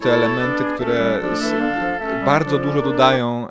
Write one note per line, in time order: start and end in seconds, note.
0.00 0.37 A3
0.00 0.37 E4
0.00 0.61 A4
0.00 0.39 C#5
0.39 0.78 B3
0.39 0.79 D4
0.39 0.78 D5
0.62 0.79 G#4
0.78 0.97 A3
0.78 1.19 C#4
0.78 2.99 A4
0.78 1.18 E5
0.97 1.17 G3
1.19 1.40 F3
1.19 1.99 D4
1.19 1.40 D5
1.40 1.57 E3
1.40 1.60 E5
1.57 1.77 D3
1.57 1.99 F5
1.79 1.98 F3
1.98 2.18 A3
1.98 2.41 C#4
1.98 2.39 E5
2.20 2.40 G3
2.39 2.79 F3
2.39 2.60 D4
2.39 3.19 D5
2.60 2.79 C#4
2.79 3.19 A#3
2.79 3.19 D4
3.01 3.20 G4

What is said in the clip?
te elementy, które mhm. bardzo dużo dodają